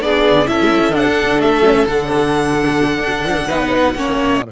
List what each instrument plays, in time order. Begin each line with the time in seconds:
0.00 cello B3, viola D4, violin G#4 D5
0.46 cello C#4, viola E4, violin A4 E5
0.92 cello D4, viola D4, violin F#5
1.38 cello A3, violin E5
1.63 viola C#4
1.86 cello D3, viola D4, violin F#5
2.99 cello D4
3.47 cello B3, viola D#4, violin B4
3.95 cello A#3, viola C#4, violin C#5